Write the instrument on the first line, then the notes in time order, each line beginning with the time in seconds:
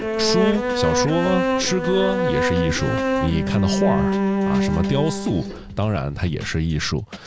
cello
0.00 A3
0.54 B3
1.08 C4
1.65 B3
2.77 C4
3.29 G3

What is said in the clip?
书、小说、诗歌也是艺术，你看的画儿啊，什么雕塑，当然它也是艺术。